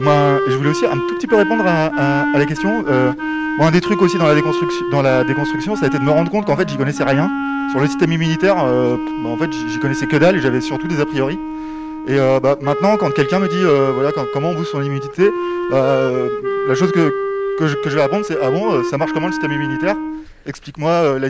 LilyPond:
\new Staff \with { instrumentName = "clarinet" } { \time 4/4 \tempo 4 = 95 g'4 f'4 dis'4 d'4 | dis'8 d'8 dis'4 f'2 | dis'4 cis'4 gis4 cis'4~ | cis'4 dis'2.~ |
dis'1 | gis'1 | f'4 ais'8 gis'8 g'2 | gis'4 g'8 f'8 dis'2 | }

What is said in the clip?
moi, je voulais aussi un tout petit peu répondre à, la question. Bon, un des trucs aussi dans la déconstruction, dans la déconstruction, ça a été de me rendre compte qu'en fait, j'y connaissais rien. Sur le système immunitaire, bah, en fait, j'y connaissais que dalle et j'avais surtout des a priori. Et euh, bah, maintenant, quand quelqu'un me dit euh, voilà comment on booste son immunité, euh, la chose que, que, je, vais répondre, c'est ah bon, ça marche comment le système immunitaire? Explique-moi la